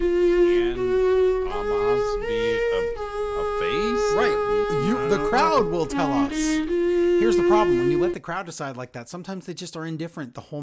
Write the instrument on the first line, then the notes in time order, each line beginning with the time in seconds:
viola
0.00 F4
0.75 F#4
1.50 G#4
2.22 A#4
2.96 G#4
5.91 C#4
6.30 D#4
6.67 F4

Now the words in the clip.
can Omos be a a face? Right. Or- mm, You the crowd know. will tell us. Here's the problem. When you let the crowd decide like that, sometimes they just are indifferent the whole